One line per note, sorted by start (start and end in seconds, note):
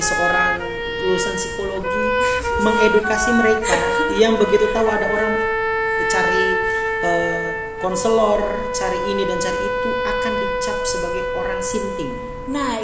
0.00 0.59 G#4
0.59 1.80 A#4
1.82 2.42 B4
2.42 3.01 A#4
3.01 3.60 F#4
3.60 4.21 A#4
4.24 4.84 B4
4.84 7.87 A4
7.89 12.72 B4